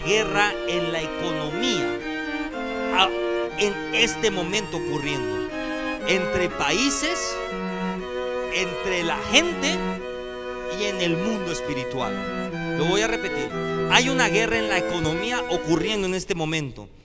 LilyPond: <<
  \new Staff \with { instrumentName = "violin" } { \time 4/4 \tempo 4 = 120 dis''4 d''4 dis''4 f''4 | g''4 f''4 d''4 g''4~ | g''4 ais''2 gis''4 | fis''4 e''2. |
dis''2 e''2 | dis''1 | e''4 g''4 fis''4 e''4 | g''4 fis''2. | }
  \new Staff \with { instrumentName = "violin" } { \time 4/4 ais'1~ | ais'4 c''4 ais'2~ | ais'2 dis''2 | c''4 cis''2 ais'4 |
b'2. ais'4 | b'1~ | b'2~ b'8 a'8 g'4 | b'4 c''4 b'4. a'8 | }
  \new Staff \with { instrumentName = "viola" } { \time 4/4 g'4 f'4 dis'4 f'4 | dis'8 d'8 c'4 f'4 dis'4~ | dis'4. f'8 fis'4 dis'4 | gis'2 fis'2~ |
fis'2 gis'4 cis'8 fis'8~ | fis'1 | b4 e'4. dis'8 b4 | e'2. dis'4 | }
  \new Staff \with { instrumentName = "cello" } { \time 4/4 dis4 ais4 c'4 d'4 | dis'4 a4 ais4 dis4~ | dis2 dis'4 c'4 | gis4 cis'4 ais4 fis4 |
b4 ais4 gis4 fis4 | b1 | g8 fis8 e4 b4 e4~ | e4 a4 b2 | }
>>